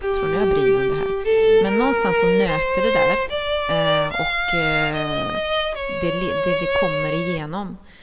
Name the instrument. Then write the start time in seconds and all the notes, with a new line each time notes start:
violin
0.01 G4
1.24 A4
1.66 A#4
2.45 C5
3.29 D5
4.10 F5
4.93 D#5
5.75 C#5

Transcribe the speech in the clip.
Tror ni jag bryr mig om det här? Mm. Men någonstans så nöter det där eh, och det, det, det kommer igenom.